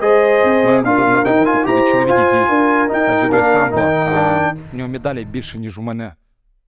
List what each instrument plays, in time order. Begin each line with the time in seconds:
0.00 tuba G#3, trombone G#4, horn C5, trumpet D#5
0.43 tuba C4
0.84 tuba D4, trombone F4, horn A#4, trumpet F5
1.24 trombone D#4, tuba D#4, trumpet G5
1.45 trombone F4, trumpet G#5
1.63 tuba E4, trombone G4, horn C5, trumpet A#5
2.08 trombone F4, tuba F4, trumpet G#5
2.48 tuba D4, horn A#4
2.88 trombone D#4, tuba D#4, trumpet G5
3.30 tuba A#3, trombone D4, trumpet F5
3.70 tuba D#3, trombone D#4, trumpet G5
4.14 trombone D4